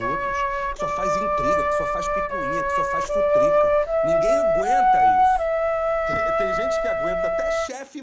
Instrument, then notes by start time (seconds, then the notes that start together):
flute
0.00 C#5
0.78 D5
2.29 C#5
3.08 D5
3.85 E5
4.62 F#5
5.38 E5